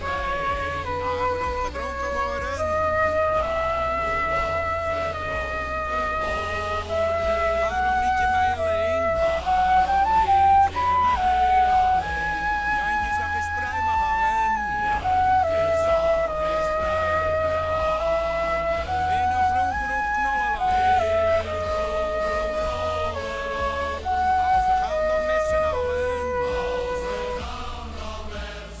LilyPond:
\new Staff \with { instrumentName = "flute" } { \time 4/4 \tempo 4 = 70 cis''4 b'4 cis''4 dis''4 | e''2 dis''2 | e''4 fis''4 e''4 fis''8 g''16 a''16 | g''8 b''8 fis''4 gis''2 |
a''4 gis''8 fis''8 e''4 dis''4~ | dis''4 e''4 fis''4 gis''4 | fis''8 e''8 dis''2 cis''4 | fis''4 dis''4 b'2 | }